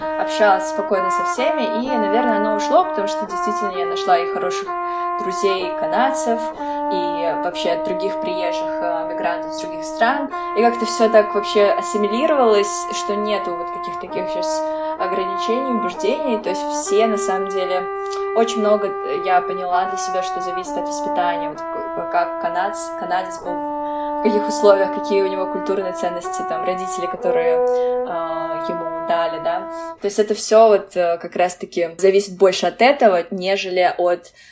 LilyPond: \new Staff \with { instrumentName = "trombone" } { \time 4/4 \tempo 4 = 64 dis'4 f'8 dis'8 d'4 dis'8 f'8 | g'4 f'4 dis'4 d'4 | dis'2. f'4~ | f'2. dis'4 |
f'4 dis'8 d'8 g'2~ | g'4 fis'4 d'4 e'4~ | e'4 d'2~ d'8 e'8 | fis'4 b4 e'2 | }